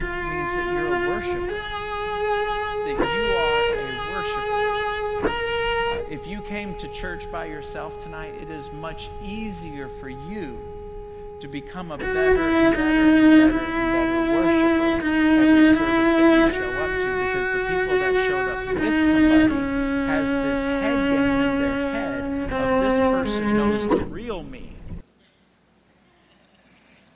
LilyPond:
\new Staff \with { instrumentName = "cello" } { \time 4/4 \tempo 4 = 80 f'2 gis'2 | ais'4 gis'2 ais'4 | gis'1~ | gis'1 |
fis'8 e'8 dis'4 e'2 | dis'4 e'4 fis'2~ | fis'4 dis'4 cis'2~ | cis'2 c'4 gis4 | }